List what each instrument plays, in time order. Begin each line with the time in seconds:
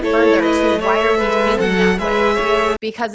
0.00 cello A3, viola E4, violin A4 C#5
0.39 violin B4 D#5
0.79 viola A4, violin C#5 E5
1.17 cello G#3, violin B4
1.58 cello F#3, violin A4 F#5
1.98 cello G#3, viola G#4, violin B4 E5
2.34 cello A3, violin C#5